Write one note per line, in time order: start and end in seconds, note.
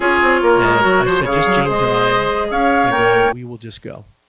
0.00 0.21 C#4
0.00 0.79 F4
0.00 0.40 G#4
0.00 1.25 C#5
0.21 0.42 C4
0.42 0.62 A#3
0.42 1.05 A#4
0.62 0.83 G#3
0.79 1.04 F#3
0.79 1.21 F#4
1.05 1.22 F3
1.05 1.24 C5
1.22 1.42 C#3
1.22 2.90 G#4
1.22 1.64 C#5
1.22 1.67 F5
1.46 1.67 F#3
1.64 2.50 G#3
1.64 2.47 C5
1.64 2.51 D#5
2.50 2.90 C#4
2.50 3.33 C#5
2.50 2.91 F5
2.90 3.32 A#3
2.90 3.32 A#4
2.90 3.32 G5